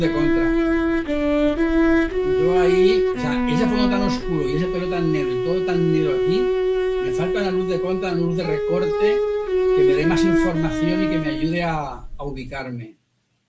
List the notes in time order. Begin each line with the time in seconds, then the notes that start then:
0.00 E4
1.06 D4
1.56 E4
2.10 F#4
3.14 B3
4.21 F#4
8.43 G#4
9.46 F#4
10.01 E4
10.54 D#4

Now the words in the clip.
de contra. Yo ahí, o sea, ese fondo tan oscuro y ese pelo tan negro y todo tan negro aquí, me falta la luz de contra, la luz de recorte que me dé más información y que me ayude a, ubicarme.